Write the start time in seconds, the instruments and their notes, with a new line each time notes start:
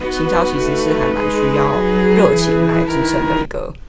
0.00 cello B3, viola D#4, violin F#4 B4
0.58 cello A3
1.15 cello G#3, violin G#4
1.74 cello F#3
2.30 cello E3, viola E4
2.87 cello D#3, violin A#4